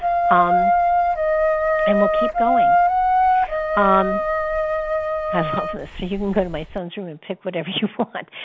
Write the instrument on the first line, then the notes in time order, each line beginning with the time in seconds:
flute
0.00 F5
1.15 D#5
2.33 F5
2.87 F#5
3.47 D#5